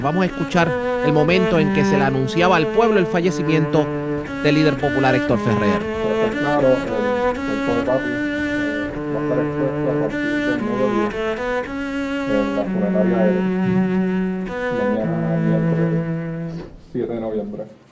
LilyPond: \new Staff \with { instrumentName = "cello" } { \time 4/4 \tempo 4 = 116 d'8 cis'8 b4. a8 g4 | a2~ a16 d4.~ d16~ | d16 cis'4 d'4 gis4 a8.~ | a16 d'8 cis'8 b4 cis'4 d'8.~ |
d'4~ d'16 d2~ d16 d'8~ | d'8 gis4 a8 b8 cis'4.~ | cis'8 fis2.~ fis8 | b4 e2. | }